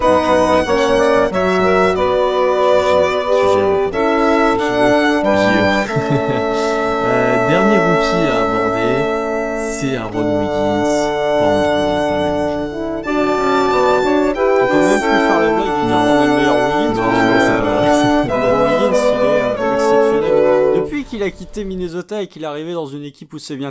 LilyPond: <<
  \new Staff \with { instrumentName = "violin" } { \time 4/4 \tempo 4 = 92 fis''2 e''4 d''4~ | d''2 e''4 fis''4 | g''4 e''2.~ | e''2.~ e''8 fis''8~ |
fis''1 | a''2 g''2 | fis''2 g''4 fis''4 | e''4 d''4 cis''4 b'4 | }
  \new Staff \with { instrumentName = "saxophone" } { \time 4/4 b'4 cis''8 d''8 cis''8 ais'8 b'4~ | b'2 a'2 | b'4 a'2.~ | a'1~ |
a'1 | d''4. cis''8 b'4 a'4~ | a'1 | b'2 a'2 | }
  \new Staff \with { instrumentName = "horn" } { \time 4/4 dis'4 cis'4 fis'2~ | fis'4 g'4 e'4 d'4~ | d'4 cis'2.~ | cis'2.~ cis'8 d'8~ |
d'2.~ d'8 e'8 | fis'2 g'8 fis'8 e'4 | d'2 e'4 d'4 | b2 cis'4 fis'4 | }
  \new Staff \with { instrumentName = "bassoon" } { \time 4/4 b4 ais4 fis4 b4~ | b2 cis'4 d'4 | g4 a2.~ | a2.~ a8 d8~ |
d1 | d'8 cis'8 b8 d'8 e'8 d'8 cis'8 a8 | d'2 cis'4 d'4 | gis2 a4 d4 | }
>>